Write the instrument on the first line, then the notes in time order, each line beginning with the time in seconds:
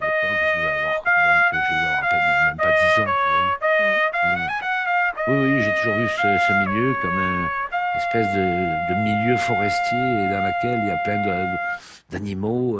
trumpet
0.00 D#5
1.04 F5
1.52 F#5
2.02 F5
2.58 D#5
3.06 C#5
3.61 D#5
4.12 F5
4.35 F#5
4.48 G#5
4.61 F#5
4.86 F5
5.16 D#5
6.17 F5
6.66 C#5
7.71 F5